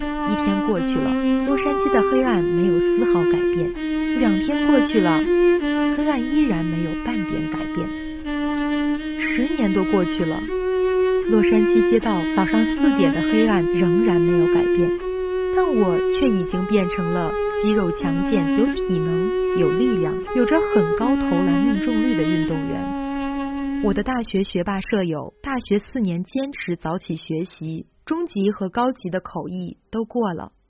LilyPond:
\new Staff \with { instrumentName = "viola" } { \time 4/4 \tempo 4 = 80 d'4 c'4 g'4 f'4~ | f'4 dis'4 d'8 dis'8 f'8 d'8 | dis'2. d'4 | dis'2 fis'4 f'4 |
dis'4 cis'8 dis'8 f'2 | fis'2 gis'2 | cis'4 fis'2 gis'4 | cis'4 dis'4 cis'2 | }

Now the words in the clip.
一天过去了，洛杉矶的黑暗没有丝毫改变；两天过去了，黑暗依然没有半点改变。十年都过去了，洛杉矶街道早上四点的黑暗仍然没有改变，但我却已经变成了肌肉强健、有体能、有力量、有着很高投篮命中率的运动员。我的大学学霸舍友，大学四年坚持早起学习，中级和高级的口译都过了，